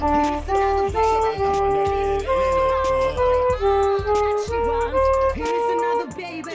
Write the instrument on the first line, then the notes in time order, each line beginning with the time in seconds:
saxophone
0.00 D4
0.46 G4
0.93 A4
1.34 G4
2.25 C5
3.14 B4
3.57 G4
4.02 G#4
4.47 A#4
4.90 C5
5.38 A#4